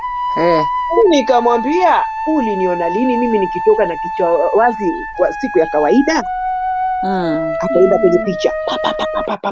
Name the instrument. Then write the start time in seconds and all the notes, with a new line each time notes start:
flute
0.00 B5
1.04 A5
5.13 G#5
6.19 F#5
7.22 E5
8.23 D#5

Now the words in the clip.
Eh. Nikamwambia, uliniona lini mimi nikitoka na kichwa wazi kwa siku ya kawaida? Mm. Akaenda kwenye picha